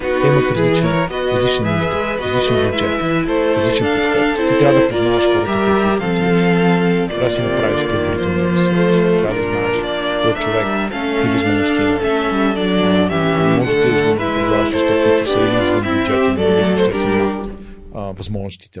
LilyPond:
<<
  \new Staff \with { instrumentName = "violin" } { \time 4/4 \tempo 4 = 110 b'4. cis''8 dis''4 e''4 | dis''4 e''4 c''4 f''4 | c''4 d''4 e''4 f''4~ | f''4 d''2 c''4~ |
c''4 ais'4 d''4 e''4 | f''2 e''4 d''4 | e''4 fis''4 e''4 c''4 | d''4 e''4 d''8. c''16 ais'4 | }
  \new Staff \with { instrumentName = "violin" } { \time 4/4 fis'4 gis'8 ais'8 b'2~ | b'2 a'2~ | a'4 ais'2 a'4~ | a'4 f'2.~ |
f'2. ais'4 | a'1 | g'4 a'4 b'4 a'4 | g'8 f'8 e'8 g'8 a'4 g'4 | }
  \new Staff \with { instrumentName = "viola" } { \time 4/4 dis'4 e'4 fis'4 gis'4 | fis'4 e'2 d'4 | e'4 f'4 g'4 c'4~ | c'4 ais2. |
a4 d'2. | cis'4 d'4 cis'4 d'4 | cis'4 a4 e'2 | d'4 c'4 a4 d'4 | }
  \new Staff \with { instrumentName = "cello" } { \time 4/4 b4 e4 b4 e8 gis8 | b8 a8 gis8 e8 a4 d'4 | c'4 ais4 g4 f4~ | f4 ais,8 c8 d8 dis8 f4~ |
f4 ais,4 ais4 a8 g8 | a4 d'4 a8 g8 fis4 | e4 d4 gis4 a4 | b4 c'4 fis4 g4 | }
>>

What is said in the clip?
те имат различен, различна нужда, различен бюджет, различен подход. Ти трябва да познаваш хората, при които отиваш. Трябва да си направиш предварителния ресърч. Трябва да знаеш този човек какви възможности има. А, не може да отидеш да му предлагаш неща, които са или извън бюджета му, или въобще са над а, възможностите